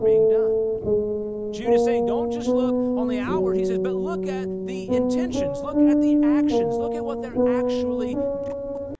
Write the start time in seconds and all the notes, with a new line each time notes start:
0.00 A3
0.84 G#3
1.64 A#3
2.45 B3
3.28 F#3
4.88 B3
5.33 C#4
5.72 D4
6.50 A#3
7.35 B3
8.12 C#4